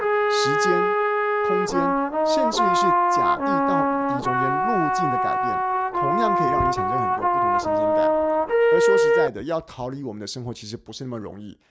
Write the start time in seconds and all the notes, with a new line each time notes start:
0.00 G#4
1.71 C#4
2.11 D#4
2.56 F4
3.38 C#4
4.24 F#4
5.93 F4
6.76 F#4
7.21 F4
7.63 D#4
8.49 A#4